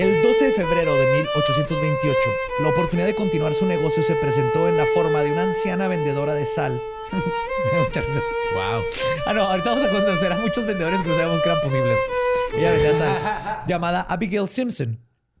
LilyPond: \new Staff \with { instrumentName = "violin" } { \time 4/4 \tempo 4 = 144 a'4. b'8 c''4 d''4 | c''2 b'4 a'4~ | a'1~ | a'1~ |
a'4 ais'4 c''4 ais'4~ | ais'4. c''8 d''2~ | d''2 ais'8 c''8 d''4 | c''4 b'4 a'2 | }